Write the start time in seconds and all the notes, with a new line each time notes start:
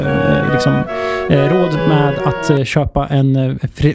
0.00 A#3 C#4 F#4 C#5
0.45 B3 D#5
0.85 A#3 F#4 C#5 E5
1.32 B3 B4 D#5
1.73 E3 G#4 C#5
2.14 F#3 F#4 A#4
2.37 E4